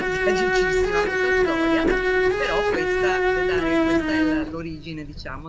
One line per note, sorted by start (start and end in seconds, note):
0.00 0.84 F#4
0.84 1.05 G#4
1.06 1.44 F#4
1.44 1.87 E4
1.91 2.30 F#4
2.30 2.73 G#4
2.74 3.58 F#4
3.58 3.99 E4
3.99 4.42 D#4